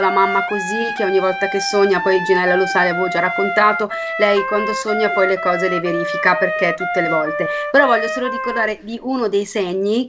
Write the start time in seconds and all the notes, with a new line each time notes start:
0.00 F5
0.48 G#5
0.96 G5
1.93 A5
2.45 G5
2.90 F5
3.89 E5
4.36 C5
4.86 F5
5.35 E5
5.84 D5
6.29 D#5
6.79 F5
7.25 D5
7.76 D#5
8.23 C5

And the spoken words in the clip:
la mamma così, che ogni volta che sogna, poi Ginella lo sa, le avevo già raccontato, lei quando sogna poi le cose le verifica, perché tutte le volte. Però voglio solo ricordare di uno dei segni